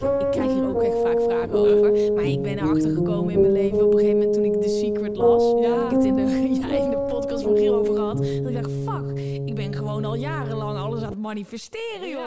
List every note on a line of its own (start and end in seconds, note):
0.01 0.37 C#4
0.37 0.74 C4
0.74 1.48 A#3
1.52 2.24 G#3
2.24 2.60 C#3
2.60 2.96 D#3
2.96 3.33 F3
3.34 3.70 G3
3.70 5.18 G#3
5.19 5.90 A#3
5.90 6.64 C4
6.69 7.43 C#4
7.43 8.13 G#3
8.13 11.09 C#3